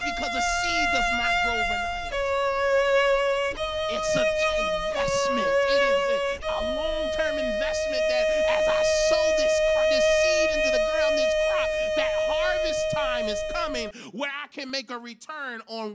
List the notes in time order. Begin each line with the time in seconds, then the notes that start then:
0.00 F5
2.11 C#5
3.56 D#5
4.94 C#5
6.42 D#5